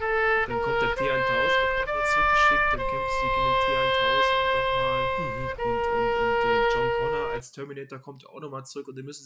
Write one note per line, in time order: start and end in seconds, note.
0.00 0.46 A4
0.50 0.96 A#4
0.96 1.86 C5
1.86 2.77 D5
2.77 5.54 C5
5.58 7.40 A#4